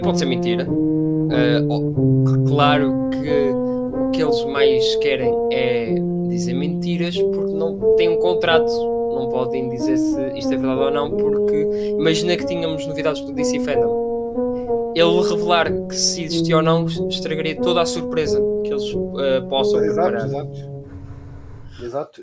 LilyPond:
\new Staff \with { instrumentName = "tuba" } { \time 4/4 \tempo 4 = 92 f4 dis4 d4 c4 | c'4 b4 c'8 ais8 a4 | ais4 f2 g4 | a4 ais2 dis'8 cis'8 |
c'8 ais8 gis2 cis'4~ | cis'8 b8 ais4 b8 ais8 gis4 | fis4 e4 fis4 b4 | gis4 fis4 gis4 cis4 | }